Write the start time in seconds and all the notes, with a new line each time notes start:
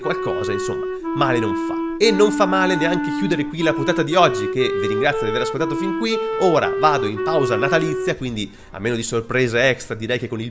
0.00 F#4
1.00 E4
2.00 D4
3.57 E4
4.08 F#4
4.56 G4
5.08 A4
5.56 E4
6.06 A4
6.61 G4
7.13 F#4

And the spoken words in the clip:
qualcosa, insomma, male non fa. E non fa male neanche chiudere qui la puntata di oggi, che vi ringrazio di aver ascoltato fin qui. Ora vado in pausa natalizia, quindi a meno di sorprese extra direi che con il